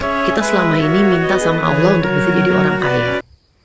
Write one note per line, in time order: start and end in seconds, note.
0.00 0.38 C#4
0.00 0.79 G#4
0.00 0.39 C#5
0.00 1.21 E5
0.38 0.79 G#3
0.38 0.80 B4
0.80 1.21 A#3
0.80 1.39 F#4
0.80 1.40 C#5
1.21 1.59 B3
1.21 1.61 D#5
1.39 1.49 G#4
1.39 2.03 B4
1.51 1.61 A4
1.59 1.99 E3
1.59 2.00 G#4
1.59 2.81 C#5
2.00 2.80 F#3
2.00 3.21 F#4
2.00 2.81 A#4
2.80 3.01 B3
2.80 3.21 B4
2.80 3.21 D5
3.04 3.21 C#4